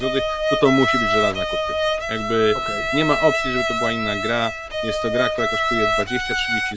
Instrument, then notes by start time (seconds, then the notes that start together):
violin
0.00 D#5
0.65 E5
1.35 D#5
1.99 E5
4.70 D#5
5.37 E5
6.06 F#5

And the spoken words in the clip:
zł, to to musi być żelazna kurtyna. Jakby okay. nie ma opcji, żeby to była inna gra. Jest to gra, która kosztuje 20-30